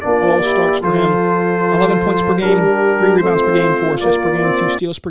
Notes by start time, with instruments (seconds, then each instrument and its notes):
0.00 tuba A#3, trombone D4, trumpet D5
0.06 horn F4
0.41 trombone E4, horn G4
0.81 tuba F3, trombone F4, horn A4, trumpet C5
2.41 tuba G3, trombone D4, horn G4, trumpet A#4
3.17 tuba A3, trombone C4, horn F4, trumpet C5
3.99 trombone A#3, tuba A#3, trumpet D5
4.39 trombone C4